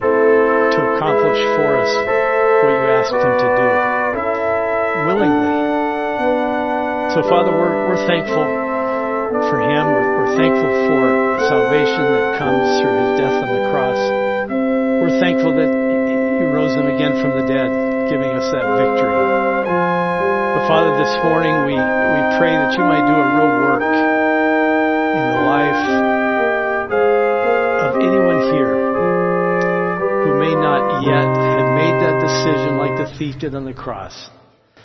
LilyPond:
<<
  \new Staff \with { instrumentName = "trumpet" } { \time 4/4 \tempo 4 = 58 a'4 e''2 d''4 | e''4 fis''2 e''4~ | e''4 d''4 e''4 fis''4 | g''2 e''2~ |
e''2 f''4 gis''4~ | gis''4 g''4 f''4 g''4~ | g''2 f''4 dis''8 d''8~ | d''2 c''2 | }
  \new Staff \with { instrumentName = "horn" } { \time 4/4 e'4 b'4 c''4 b'4 | a'2 b'2 | a'4. g'4. a'4 | g'4 b'4 c''2~ |
c''1~ | c''2~ c''8 ais'4.~ | ais'4 dis''4 c''2~ | c''4 b'4 g'2 | }
  \new Staff \with { instrumentName = "trombone" } { \time 4/4 c'4 e'4 a'4 fis'4 | e'4 d'2. | c'4 d'4 c'2 | d'4 g'2.~ |
g'2 c'4 f'4~ | f'4 dis'4 f'4 dis'4~ | dis'8 f'8 g'4 gis'4 g'4 | gis'4 g'8 f'8 dis'2 | }
  \new Staff \with { instrumentName = "tuba" } { \time 4/4 a4 gis4 a4 b4 | cis'4 d'4 b4 g4 | a4 b4 c'4 a4 | b4 g4 c'2~ |
c'2 gis8 g8 f8 g8 | gis8 ais8 c'4 d'4 dis'4~ | dis'8 d'8 c'8 ais8 gis8 ais8 c'4 | f4 g4 c2 | }
>>